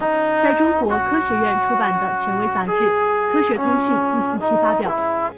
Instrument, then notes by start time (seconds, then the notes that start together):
trombone
0.00 D#4
0.90 F#4
2.67 G#4
3.56 C#4
4.40 D#4
4.88 E4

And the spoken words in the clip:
在中国科学院出版的权威杂志《科学通讯》第四期发表。